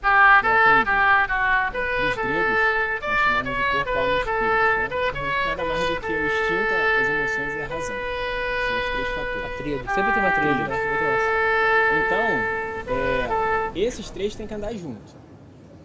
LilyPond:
\new Staff \with { instrumentName = "oboe" } { \time 4/4 \tempo 4 = 140 g'4 a'4 g'4 fis'4 | b'4 a'2 d''4 | cis''4 b'4 a'4. b'8 | cis''4 b'4 a'2~ |
a'2 b'2~ | b'2. g'4~ | g'4 a'2.~ | a'2 b'4 a'4 | }